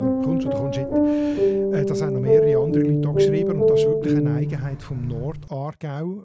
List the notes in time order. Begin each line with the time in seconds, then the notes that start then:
0.00 C4
0.45 C#4
0.91 D4
1.36 G3
2.25 A3
2.68 D3
3.14 G3
3.58 A3
4.02 D3